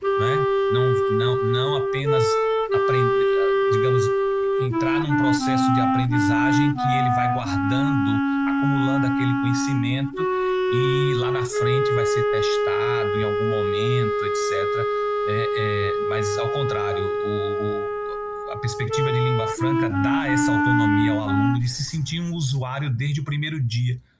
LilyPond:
\new Staff \with { instrumentName = "clarinet" } { \time 4/4 \tempo 4 = 89 g'2. a'4 | g'2. e'8 d'8 | c'4 d'4 b4 cis'4~ | cis'2. fis'4~ |
fis'4 gis'2.~ | gis'1~ | gis'1 | a'4 e'8 cis'8 d'4. cis'8 | }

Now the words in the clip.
né? não, não, não apenas aprender, digamos, entrar num processo de aprendizagem que ele vai guardando, acumulando aquele conhecimento e lá na frente vai ser testado em algum momento, etc. É, é, mas ao contrário, o, o a perspectiva de língua franca dá essa autonomia ao aluno de se sentir um usuário desde o primeiro dia,